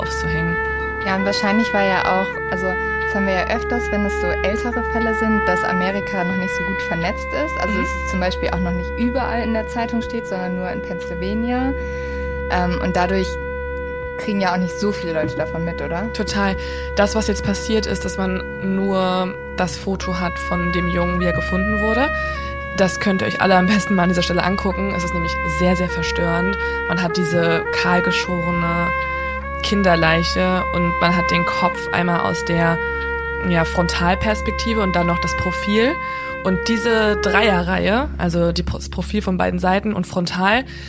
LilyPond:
\new Staff \with { instrumentName = "trumpet" } { \time 4/4 \tempo 4 = 51 a'4 b'4 a'4 gis'4 | a'4 b'4 c''4 b'4~ | b'1~ | b'1~ |
b'4 cis''4 dis''4 cis''4~ | cis''4 c''4 ais'4 gis'8 ais'8 | c''4 cis''4 c''4 ais'4~ | ais'4 c''2 ais'8 gis'8 | }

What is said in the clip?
aufzuhängen. Ja, und wahrscheinlich war ja auch, also das haben wir ja öfters, wenn es so ältere Fälle sind, dass Amerika noch nicht so gut vernetzt ist. Also mhm. dass es zum Beispiel auch noch nicht überall in der Zeitung steht, sondern nur in Pennsylvania. Ähm, und dadurch kriegen ja auch nicht so viele Leute davon mit, oder? Total. Das, was jetzt passiert ist, dass man nur das Foto hat von dem Jungen, wie er gefunden wurde. Das könnt ihr euch alle am besten mal an dieser Stelle angucken. Es ist nämlich sehr, sehr verstörend. Man hat diese kahlgeschorene Kinderleiche und man hat den Kopf einmal aus der ja, Frontalperspektive und dann noch das Profil. Und diese Dreierreihe, also das Profil von beiden Seiten und frontal,